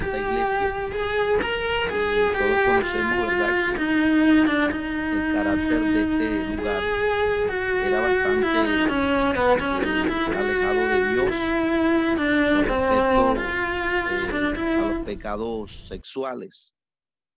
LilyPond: \new Staff \with { instrumentName = "cello" } { \time 4/4 \tempo 4 = 128 g'2 gis'4 ais'4 | gis'4 g'4 f'2 | dis'4. d'8 dis'2~ | dis'2 gis'2 |
fis'2 e'8 dis'8 cis'4 | b8 cis'8 dis'8 e'8 fis'2 | e'2 d'4 c'4~ | c'8 f'2 d'8 e'4 | }